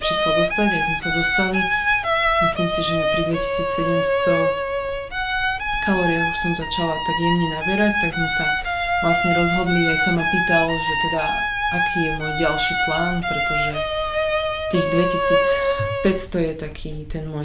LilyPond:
\new Staff \with { instrumentName = "violin" } { \time 4/4 \tempo 4 = 118 dis''4 gis''4 fis''4 gis''4 | e''4 dis''4. cis''4.~ | cis''2 fis''4 gis''4~ | gis''4 ais''2 gis''4 |
fis''4 f''2 fis''4 | gis''4 ais''4 gis''2 | fis''2 f''4 dis''4~ | dis''4 cis''2. | }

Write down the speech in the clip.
číslo dostať, aj sme sa dostali. Myslím si, že pri 2700 kalóriách už som začala tak jemne naberať, tak sme sa vlastne rozhodli, aj sa ma pýtal, že teda aký je môj ďalší plán, pretože tých 2500 je taký ten môj